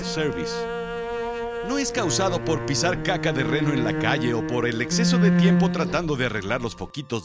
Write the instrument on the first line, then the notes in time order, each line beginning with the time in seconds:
cello
0.00 A#3
1.95 A#2
2.93 D#3
4.90 F3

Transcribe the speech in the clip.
Service. No es causado por pisar caca de reno en la calle o por el exceso de tiempo tratando de arreglar los foquitos